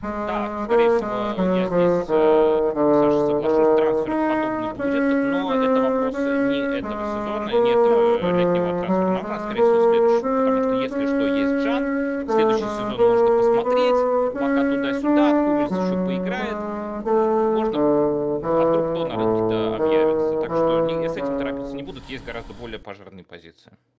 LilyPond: \new Staff \with { instrumentName = "bassoon" } { \time 4/4 \tempo 4 = 88 gis4 ais8 gis8 fis8 f8 dis4 | d4 dis4 dis'4 cis'4 | c'4 cis'4 gis4 ais4 | f4 fis8 gis8 ais4 c'4 |
cis'2 a8 gis8 ais4 | b4 cis'4 d'4 fis4 | gis4 a4 d4 e4 | a,4 dis4 e4 cis4 | }